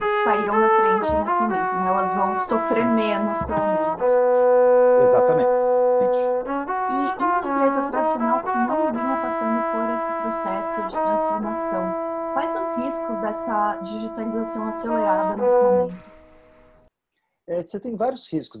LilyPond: \new Staff \with { instrumentName = "trombone" } { \time 4/4 \tempo 4 = 121 gis'4 a'4 dis'8 f'8 fis'4~ | fis'4 e'2 dis'4 | b1~ | b4 cis'8 fis'4 f'8 cis'4 |
dis'8 e'8 fis'8 dis'8 e'2~ | e'2 dis'4 e'4~ | e'1~ | e'2 dis'4 b4 | }